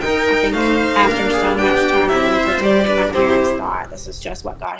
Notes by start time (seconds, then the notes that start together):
0.00 D#4 A#4 G5
0.52 A3 C5 F5
1.04 A#3 D4 A#4
1.32 G#4
1.57 B3 G4 G5
2.08 C4 E4 E5
2.34 C5
2.47 F4
2.57 G3 G4 D5
2.85 D4 B4
3.13 C4 E4 G4 C5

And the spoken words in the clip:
I think after so much time of infertility, my parents thought this is just what God